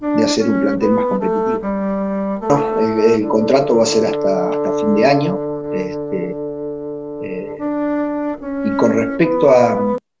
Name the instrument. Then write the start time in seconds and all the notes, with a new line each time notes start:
bassoon
0.00 D4
0.38 C#4
0.79 B3
1.19 A3
1.61 G3
2.40 A3
3.20 D3
7.57 D4
8.40 C#4
9.20 B3